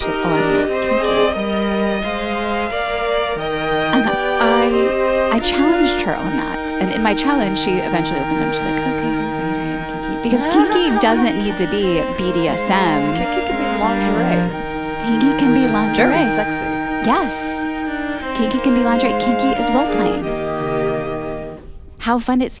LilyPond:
<<
  \new Staff \with { instrumentName = "violin" } { \time 4/4 \tempo 4 = 89 dis''2. f''4~ | f''4 g''2 dis''4 | f''4 g''2.~ | g''1~ |
g''2~ g''8 f''4.~ | f''4. g''2~ g''8~ | g''1 | f''2 dis''2 | }
  \new Staff \with { instrumentName = "violin" } { \time 4/4 ais'4 c''8 d''8 dis''2 | d''4 dis''4 d''4 c''4 | ais'1~ | ais'1~ |
ais'4. c''2 ais'8~ | ais'1~ | ais'2. c''4~ | c''4 ais'8 gis'8 g'2 | }
  \new Staff \with { instrumentName = "viola" } { \time 4/4 g'4. gis'8 ais'4 c''4 | ais'2 g'2 | f'4 dis'2.~ | dis'1~ |
dis'2.~ dis'8 d'8 | c'8 d'4 dis'2~ dis'8~ | dis'1~ | dis'4 d'4 ais2 | }
  \new Staff \with { instrumentName = "cello" } { \time 4/4 dis'8 d'8 c'4 g4 gis4 | ais4 dis4 b4 c'4 | d'4 dis'2 dis4~ | dis2.~ dis8 dis'8~ |
dis'4 d'8 c'8 ais8 gis4 ais8 | gis8 g8 f8 dis2~ dis8~ | dis4 dis'4. d'8 c'8 ais8 | gis4 ais4 dis2 | }
>>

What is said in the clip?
she said, Oh, I'm not kinky. And I I challenged her on that. And in my challenge, she eventually opened up. She's like, okay, you're right. I am kinky. Because kinky doesn't need to be BDSM. Kinky can be lingerie, Kinky can which be is lingerie. very sexy. Yes. Kinky can be lingerie. Kinky is role playing. Mm. How fun it's,